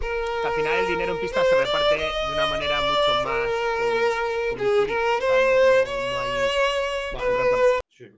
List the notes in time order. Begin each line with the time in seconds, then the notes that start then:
0.01 A#4
1.32 C5
1.64 D5
1.98 D#5
2.61 D5
3.25 A#4
4.58 G#4
4.88 A#4
5.20 C5
5.85 C#5
7.18 B4